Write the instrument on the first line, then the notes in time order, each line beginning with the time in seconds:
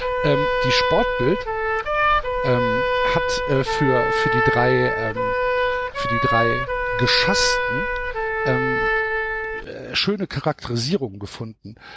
oboe
0.00 B4
1.45 A4
1.85 D5
2.23 B4
3.65 A4
5.15 B4
5.94 C#5
6.67 B4
8.14 A4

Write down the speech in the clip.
Ähm, die Sportbild ähm, hat äh, für für die drei ähm, für die drei Geschassten ähm, äh, schöne Charakterisierung gefunden.